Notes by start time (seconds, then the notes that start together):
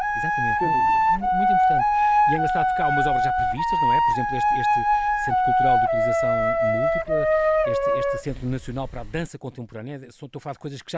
0.00 G#5
0.58 A5
1.21 F#5
1.78 G#5
2.36 F#5
3.56 A#5
4.13 G#5
5.29 F#5
5.86 E5
7.06 D#5
7.64 C#5